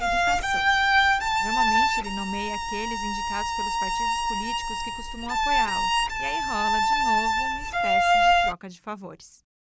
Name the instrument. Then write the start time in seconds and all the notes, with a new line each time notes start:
violin
0.00 F5
0.42 G5
1.20 A5
2.04 A#5
5.29 A5
5.67 A#5
6.09 A5
7.72 F5